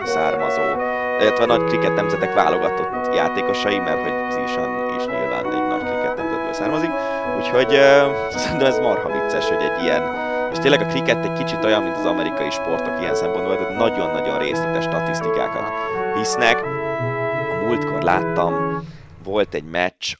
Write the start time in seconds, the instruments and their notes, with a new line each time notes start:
0.00 tuba A#3, trombone F#4, horn C#5, trumpet F#5
0.39 trumpet E5
0.72 tuba B3, horn B4
0.78 trumpet D#5
1.46 tuba E3, trombone G#4, trumpet C#5
2.17 tuba F#3, trombone F#4, horn A#4
2.92 tuba B3, horn B4, trumpet D#5
5.07 tuba C#4, trombone E4, trumpet E5
5.43 tuba D#4, trombone F#4, trumpet F#5
5.80 tuba B3, trombone D#4
6.17 trombone E4, tuba E4, trumpet G#5
6.53 tuba D#4
6.88 tuba C#4, horn C#5
7.25 tuba B3
7.61 tuba A3, trumpet F#5
8.32 tuba B3, trombone D#4, horn B4
8.70 tuba A3
9.05 tuba G#3, trombone E4, trumpet G#5
9.42 tuba A3
9.79 tuba B3, trumpet F#5
10.15 trombone D#4
10.50 tuba E3, trombone E4, trumpet G#5
11.58 tuba E4
11.93 tuba D#4
12.29 tuba C#4, horn C#5
12.68 tuba B3
13.02 tuba A3, trumpet F#5
13.74 tuba B3, trombone D#4, horn B4
14.47 tuba E3, trombone E4, trumpet G#5
15.20 tuba A3, horn A4, trumpet C#5
15.93 tuba F#3, trombone F#4
16.31 trumpet D5
16.62 tuba C#3, trombone E4, trumpet E5
16.98 tuba B2, horn G#4
17.34 tuba C#3, horn A4
17.70 tuba D3
18.09 tuba E3, horn G#4, trumpet B4
18.47 trombone C#4, trumpet C#5